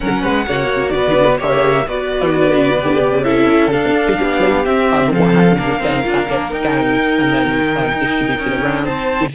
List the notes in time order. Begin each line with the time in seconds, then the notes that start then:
0.00 F#3 C#4 A#4 F#5
0.22 G#3 B4
0.46 A#3 F#4 C#5
0.89 B3 B4 D5
1.38 A#3 G4 C#5 E5
1.87 B3 F#4 B4 D5
2.81 G4
3.24 C#4 E4 A4 E5
3.72 D4 F5
4.19 B3 G4
4.63 C4 E5
5.11 F3 A4 F5
5.57 A#3 D4 A#4
5.79 C4 D#4
6.03 D4 F4
6.28 A#3 D4
6.50 D#4 G5
7.45 D#3
7.93 D#4
8.38 C#4
8.84 C4 C5 A5